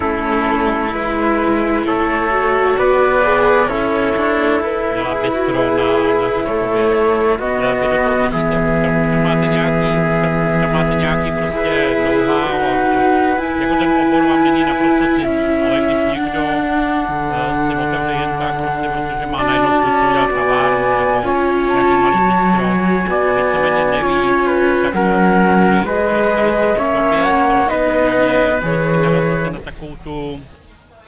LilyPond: <<
  \new Staff \with { instrumentName = "flute" } { \time 4/4 \tempo 4 = 65 a'4 b'4 cis''4 d''4 | cis''4 b'2 cis''4 | dis''4 e''2.~ | e''4. fis''4 gis''4.~ |
gis''8 e''4 fis''2~ fis''8~ | fis''4 a''4 gis''4. a''8~ | a''8 gis''2~ gis''8 fis''4 | dis''4 e''8 fis''8 dis''4 cis''4 | }
  \new Staff \with { instrumentName = "trumpet" } { \time 4/4 e'2 a'4 b'4 | e'1 | fis'4 gis'2.~ | gis'8 b'2.~ b'8~ |
b'8 a'2.~ a'8~ | a'4 d''2 cis''4~ | cis''4 d''4 cis''8 b'8 ais'4 | b'4 cis''4 b'2 | }
  \new Staff \with { instrumentName = "viola" } { \time 4/4 cis'4 e'4. fis'4 gis'8 | a'4. gis'16 fis'16 gis'4 a'4 | b1~ | b8 gis'4 fis'4 e'4.~ |
e'4. d'2~ d'8~ | d'4 fis'2 f'4 | fis'2 f'4 cis'4 | gis'4 cis'4 dis'4 gis'4 | }
  \new Staff \with { instrumentName = "cello" } { \time 4/4 a4 gis4 a4 b4 | cis'8 d'8 e'2 a4 | b4 e2.~ | e8 e'4 dis'4 e'4.~ |
e'8 cis'4 d'4 d4.~ | d4 d'8 cis'8 b4 cis'4 | fis4 b4 cis'4 fis4 | gis4 ais4 b4 e4 | }
>>